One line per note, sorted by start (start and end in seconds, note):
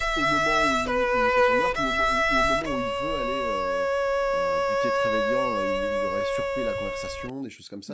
0.00 0.86 E5
0.86 1.74 B4
1.75 2.63 E5
2.65 7.28 C#5